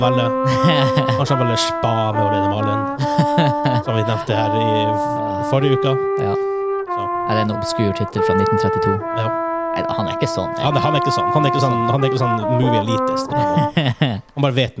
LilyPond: \new Staff \with { instrumentName = "trombone" } { \time 4/4 \tempo 4 = 140 c'2. e'4~ | e'4 d'4 cis'4 d'4~ | d'4 e'4 d'2~ | d'4 g'2. |
f'4. e'4. a'4~ | a'4 e'2.~ | e'4 f'2. | g'8 f'8 dis'8 d'8 c'4 d'4 | }